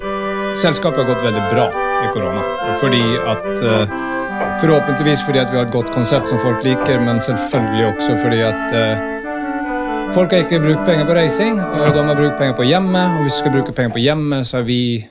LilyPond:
<<
  \new Staff \with { instrumentName = "flute" } { \time 4/4 \tempo 4 = 140 d''2 e''4 f''4 | g''4 e''4 f''8 e''8 d''4~ | d''4 c''4 d''2~ | d''4. e''4 c''4 d''8~ |
d''8 e''8 f''8 g''4 fis''4 e''8~ | e''4. fis''2 e''8~ | e''8 d''8 e''4. d''4.~ | d''2 a''4 fis''4 | }
  \new Staff \with { instrumentName = "oboe" } { \time 4/4 b'2 c''2 | d''4 c''2. | b'4 g'2.~ | g'4. b'4 a'4 g'8~ |
g'4. a'2~ a'8~ | a'2~ a'8 b'4. | a'4 b'4 a'4 fis'4~ | fis'2 a'2 | }
  \new Staff \with { instrumentName = "clarinet" } { \time 4/4 g'2. a'4 | g'2 f'8 g'8 a'4 | g'8 f'8 e'4 b2~ | b4. e'2 d'8~ |
d'8 c'8 d'8 e'4 d'4 cis'8~ | cis'4. d'2~ d'8 | cis'8 d'4. cis'4 a4~ | a2 e'4 d'4 | }
  \new Staff \with { instrumentName = "bassoon" } { \time 4/4 g2 c'8 b8 a4 | b4 c'8 b8 a8 g8 f4 | g4 c4 g2~ | g4. gis4 a4 b8~ |
b8 c'4 cis'4 d'4 a8~ | a4. d'8 cis'8 b8 a8 g8 | a8 fis8 g4 a4 d4~ | d2 cis4 d8 e8 | }
>>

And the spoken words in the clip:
Selskapet har gått veldig bra i korona. Fordi at eh, Forhåpentligvis fordi at vi har et godt konsept som folk liker, men selvfølgelig også fordi at Folk har ikke brukt penger på reising, og ja. de har brukt penger på hjemmet. Og hvis vi skal bruke penger på hjemmet, så er vi